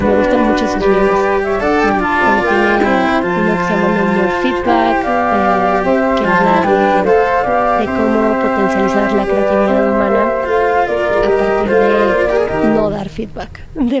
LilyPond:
<<
  \new Staff \with { instrumentName = "flute" } { \time 4/4 \tempo 4 = 149 b'2 d''4. e''8 | fis''8 g''8 a''4 g''2 | a''2.~ a''8 g''8~ | g''8 f''2 e''4 a''8~ |
a''8 g''4 f''2 e''8~ | e''2. d''4 | e''2 f''4 d''4 | dis''4 f''8 dis''8 d''4 dis''4 | }
  \new Staff \with { instrumentName = "flute" } { \time 4/4 fis'2 b'4. cis''8 | d''2. c''4~ | c''1~ | c''8 d''2 c''4.~ |
c''8 b'4 c''4 d''4 c''8~ | c''2. b'4 | c''2. ais'4~ | ais'4 c''4. ais'4. | }
  \new Staff \with { instrumentName = "cello" } { \time 4/4 d'2 g'2 | a'8. g'16 f'2 e'4 | f'2.~ f'8 g'8~ | g'2.~ g'8 f'8 |
e'8 d'4 a'4 g'4.~ | g'1~ | g'2 f'2 | g'4 f'4. g'16 gis'16 g'4 | }
  \new Staff \with { instrumentName = "tuba" } { \time 4/4 b2 g2 | d'4. c'8 ais4 c'4 | f2~ f8 f'4 e'8~ | e'8 b2 c'4 f8~ |
f8 g4 a4 b4 c'8~ | c'2. g4 | c'4 ais4 a4 ais8 gis8 | g4 a4 ais4 dis4 | }
>>